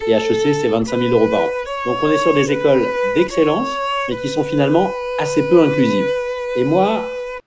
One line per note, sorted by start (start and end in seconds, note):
0.00 0.81 A4
0.86 1.65 B4
1.65 2.47 C#5
2.47 3.29 B4
3.30 4.11 C#5
4.11 7.40 B4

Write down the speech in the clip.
Et HEC, c'est 25 000 euros par an. Donc, on est sur des écoles d'excellence, mais qui sont finalement assez peu inclusives. Et moi,